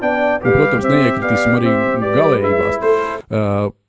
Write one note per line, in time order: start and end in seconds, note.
0.00 0.41 B3
0.00 0.40 D4
0.00 0.40 D5
0.00 0.41 G5
0.41 0.81 G3
0.41 2.41 G4
0.41 0.80 B4
0.41 0.82 F5
0.80 1.21 C4
0.80 1.20 C5
0.80 1.21 E5
1.21 1.61 B3
1.21 1.61 D5
1.21 1.61 F5
1.61 2.01 C4
1.61 2.01 C5
1.61 2.00 E5
2.00 2.38 G3
2.00 2.82 B4
2.00 2.40 D5
2.38 2.78 G#3
2.38 3.21 E4
2.38 2.81 E5
2.81 3.21 A3
2.81 3.21 A4
2.81 3.21 C5